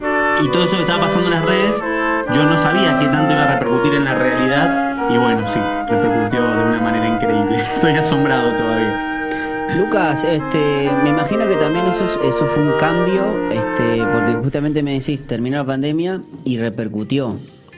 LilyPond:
<<
  \new Staff \with { instrumentName = "flute" } { \time 4/4 \tempo 4 = 133 d''2. e''8 d''8 | c''4 d''4 e''4 f''4 | cis''4 dis''4 f''4 fis''4 | f''2 dis''4 f''4~ |
f''8 fis''4. g''2~ | g''2. gis''4 | g''8 f''8 dis''4 f''8 dis''8 d''4 | dis''8 d''8 c''8 ais'8 c''4 ais'4 | }
  \new Staff \with { instrumentName = "oboe" } { \time 4/4 a'4 b'2. | a'4 g'2 a'4 | ais'4 gis'2 ais'4 | b'4 ais'8 gis'8 fis'4 b'4 |
ais'1~ | ais'2. c''4 | d''4 c''2 ais'4~ | ais'2 a'4 f'4 | }
  \new Staff \with { instrumentName = "clarinet" } { \time 4/4 fis'2 g'4 gis'4 | e'4 d'4 c'2 | f'4 dis'4 cis'2 | dis'4 d'4 dis'2 |
d'4 dis'2.~ | dis'1 | d'4 g'4 f'2 | g'4 c'8 d'8 dis'4 d'4 | }
  \new Staff \with { instrumentName = "bassoon" } { \time 4/4 d'4 b4 g4 e4 | a4 b4 c'4 f4 | ais4 c'4 cis'4 ais4 | gis4 ais4 b8 ais8 gis4 |
ais4 dis2.~ | dis2 dis'4 c'4 | b4 c'8 ais8 a4 ais4 | dis4 f2 ais,4 | }
>>